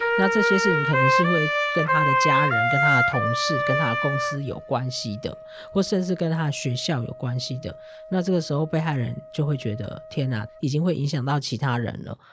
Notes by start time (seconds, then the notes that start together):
0.00 A#4
0.93 C5
1.23 D5
1.88 C5
2.50 F5
3.12 D5
4.37 D#5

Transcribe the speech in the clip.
那这些事情可能是会跟他的家人、跟他的同事、跟他的公司有关系的，或甚至跟他的学校有关系的，那这个时候被害人就会觉得天哪，已经会影响到其他人了，